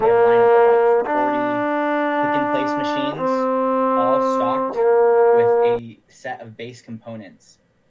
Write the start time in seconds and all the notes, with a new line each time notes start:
0.00 A#3
1.05 D4
3.16 C4
4.73 A#3